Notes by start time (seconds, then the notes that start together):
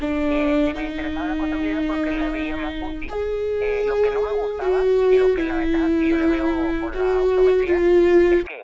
0.00 D4
0.74 D#4
3.09 G#4
4.61 F#4
5.36 E4
6.93 F#4
7.66 F4